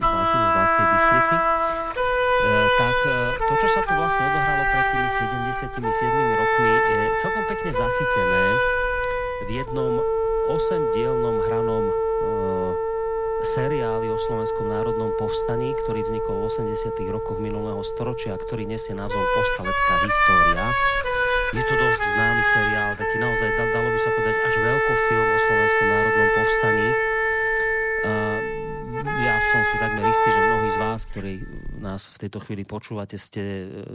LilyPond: \new Staff \with { instrumentName = "oboe" } { \time 4/4 \tempo 4 = 62 e'2 b'4. a'8 | g'2 a'2 | b'2 a'2~ | a'1~ |
a'2.~ a'8. b'16~ | b'16 cis''8 d''8 cis''8 b'8 a'8 gis'4 a'16~ | a'1~ | a'2 gis'4 a'4 | }